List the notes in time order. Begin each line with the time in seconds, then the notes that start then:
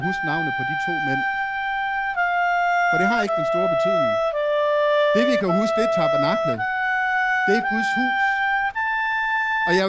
0.00 G5
2.15 F5
3.26 E5
4.32 D5
5.46 E5
6.57 F#5
7.62 G5
8.74 A5